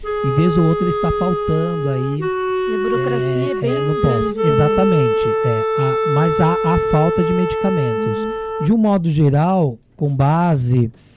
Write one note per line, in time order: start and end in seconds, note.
0.03 2.18 G#4
2.18 3.63 F#4
3.64 4.34 G#4
4.34 8.68 A4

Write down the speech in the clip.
e vez ou outra está faltando aí. E a burocracia é, é bem é, no grande. Exatamente. É, a, mas há a falta de medicamentos. Uhum. De um modo geral, com base